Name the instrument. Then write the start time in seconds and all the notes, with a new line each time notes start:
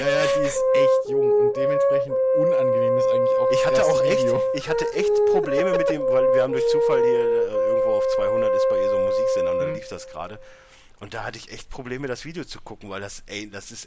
horn
0.00 C#5
0.52 C5
1.05 G#4
1.53 C#5
2.08 C5
4.67 A#4
4.93 G#4
5.44 C#5
5.96 C5
6.48 A#4
7.51 C5